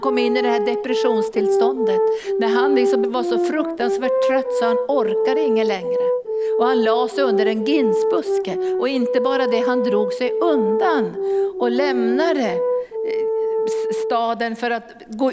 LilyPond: \new Staff \with { instrumentName = "horn" } { \time 4/4 \tempo 4 = 135 gis'2 a'4 g'4 | a'4 g'2 f'4 | e'8 g'8 c''4 b'4 a'4~ | a'4 b'4 a'2 |
g'4 a'4. g'8 fis'4 | b'2. a'4~ | a'4 g'4 fis'2 | b'4 a'2. | }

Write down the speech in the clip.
kom in i det här depressionstillståndet. När han liksom var så fruktansvärt trött så han orkade inget längre. Och han la sig under en ginsbuske och inte bara det, han drog sig undan och lämnade staden för att gå